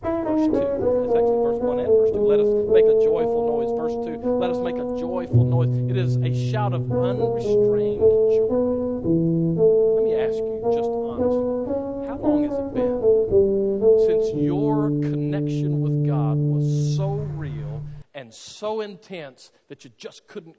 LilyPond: \new Staff \with { instrumentName = "tuba" } { \time 4/4 \tempo 4 = 113 e'8 dis'8 cis'8 b8 ais4 b8 a8 | gis4 a4 ais2 | b2 b,2~ | b,4 b8 ais8 gis4 a4 |
b4 e4 a2 | ais4 b4 cis'4 d'8 cis'8 | b8 a8 g4 a4 d4~ | d1 | }